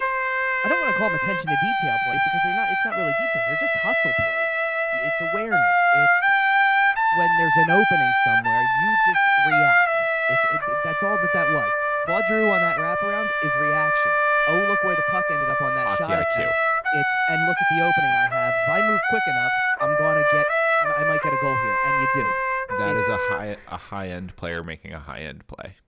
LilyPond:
\new Staff \with { instrumentName = "trumpet" } { \time 4/4 \tempo 4 = 82 c''2 g''2 | e''2.~ e''8 f''8~ | f''8 g''4 a''4 g''4 a''8~ | a''8 g''8 f''8 e''4 d''4.~ |
d''8 e''4 d''2~ d''8~ | d''2 e''4 fis''4 | g''4 e''4 fis''4 d''4 | e''8 d''8 c''2 b'4 | }